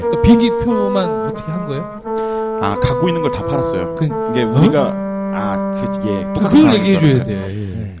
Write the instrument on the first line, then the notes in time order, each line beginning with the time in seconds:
bassoon
0.00 A#3
0.67 B3
1.00 A3
1.32 G#3
2.04 A3
2.71 B3
3.37 E3
4.08 A3
4.75 G3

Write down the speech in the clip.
그러니까 비행기 표만 어떻게 한 거예요? 아 갖고 있는 걸 다 팔았어요. 그, 이게 우리가 아그예 똑같은 그걸 얘기해 줘야. 돼. 네.